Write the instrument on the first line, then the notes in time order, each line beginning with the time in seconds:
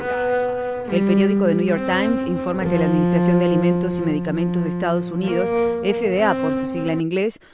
double bass
0.00 B3
0.88 G3
1.73 C4
2.64 F3
5.27 A#3
6.15 C4